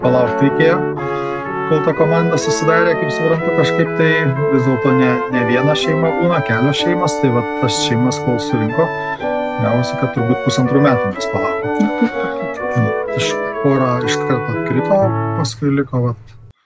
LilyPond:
<<
  \new Staff \with { instrumentName = "trumpet" } { \time 4/4 \tempo 4 = 124 fis'2 gis'4 a'4 | b'4 cis''4 dis''4 e''4 | b'4 c''2 d''4 | e''8 f''8 g''4 fis''2~ |
fis''4. g''8 a''4 g''4~ | g''4 fis''4 d''4 e''4 | fis''4. e''8 d''4 e''8 d''8 | cis''4 b'2 a'4 | }
  \new Staff \with { instrumentName = "horn" } { \time 4/4 cis'4 fis'4 f'4 fis'4 | e'2 fis'4 gis'4~ | gis'4 a'2 g'4~ | g'4 a'2.~ |
a'2. d''4~ | d''4 cis''4 b'4 a'4~ | a'8 b'8 cis''4 b'2 | a'2 gis'4 e'4 | }
  \new Staff \with { instrumentName = "trombone" } { \time 4/4 a2 cis'2 | b4 a2 b4 | e'2 f'4 d'4 | c'8 d'8 e'4 d'2~ |
d'2 e'4 d'4 | e'4 fis'2 e'4 | d'4 cis'4 fis'4 e'4~ | e'4 fis'4 e'8 d'8 cis'4 | }
  \new Staff \with { instrumentName = "tuba" } { \time 4/4 fis4 d4 cis4 fis4 | gis4 a4 fis4 e4~ | e4 a2 b4 | c'4 cis'4 d'2 |
d4 d'4 cis'4 b4~ | b4 ais4 b4 cis'4 | d'4 ais4 b8 a8 gis4 | a4 d4 e4 a,4 | }
>>